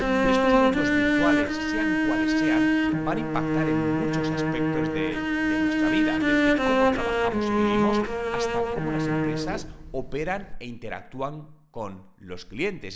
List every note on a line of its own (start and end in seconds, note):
0.00 0.73 C4
0.73 1.46 D4
1.47 2.92 D#4
2.92 5.12 D#3
5.12 6.21 D#4
6.21 6.57 D4
6.57 6.94 C4
6.96 7.31 A#3
7.31 8.05 G#3
8.05 8.77 A#3
8.77 9.50 D#3